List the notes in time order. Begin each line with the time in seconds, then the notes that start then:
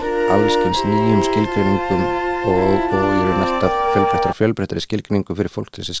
0.00 D4 F4 A#4 A#5
0.72 E4 G4 C5
1.45 F4 A5
2.56 E4
2.89 D4 D5
3.28 C4
3.62 A#3 A#4 G5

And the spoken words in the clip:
allskins nýjum skilgreiningum og, og ég raun alltaf fjölbreyttar og fjölbreyttar í skilgreiningum fyrir fólk til þess að